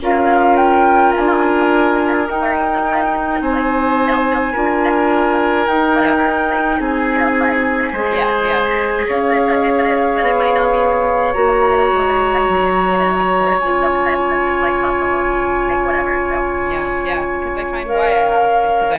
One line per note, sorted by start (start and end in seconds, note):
0.00 1.13 C#4
0.00 2.27 F4
0.00 3.41 A#4
0.00 0.56 F5
0.56 1.12 G5
1.15 2.28 D4
1.15 2.28 G#5
2.28 4.54 D#4
2.28 3.40 D#4
2.28 3.41 G5
3.40 4.53 C4
3.40 4.52 C5
3.40 5.67 G#5
4.52 5.67 D4
4.52 5.66 F4
4.52 6.79 A#4
5.66 7.93 D#4
5.66 6.79 D#4
5.66 6.80 G5
6.79 7.92 C4
6.79 7.92 G#4
6.79 9.08 G#5
7.92 9.05 G#3
7.92 11.33 G#4
7.92 9.05 C5
9.07 10.21 C#4
9.07 18.96 C#5
9.07 11.33 F5
10.21 11.34 B3
11.33 11.91 A#3
11.33 13.60 F#4
11.33 13.59 A#5
11.92 12.48 G#3
12.48 13.60 F#3
13.59 18.96 C#4
13.59 17.85 F4
13.59 17.84 G#5
17.85 18.96 A#4
17.85 18.96 F5